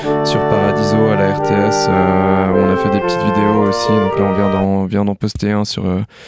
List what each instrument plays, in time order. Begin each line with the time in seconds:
0.00 tuba D3, trombone A3, flute F#4, clarinet D5
1.11 trombone D4
1.36 tuba G3, flute G4, clarinet A#4
2.45 tuba A3, trombone C4, flute F4, clarinet C5
2.75 flute G4
3.01 tuba F3, trombone F4, flute A4
3.53 tuba A#3, flute A#4, clarinet D5
3.84 tuba A3
4.08 tuba G3, trombone G4, clarinet D#5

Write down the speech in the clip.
sur Paradiso à la RTS euh, où on a fait des petites vidéos aussi. Donc là on vient d'en vient d'en poster un sur euh,